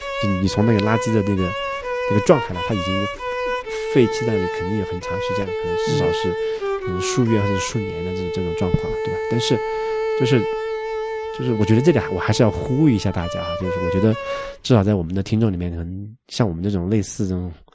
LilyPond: \new Staff \with { instrumentName = "violin" } { \time 4/4 \tempo 4 = 132 cis''4 b'2 cis''4 | b'4 ais'8 b'8 cis''4 b'4 | a'2. b'4 | a'2~ a'8 g'8 fis'4 |
b'4 a'2.~ | a'1~ | a'1~ | a'4 d''4 b'4 cis''4 | }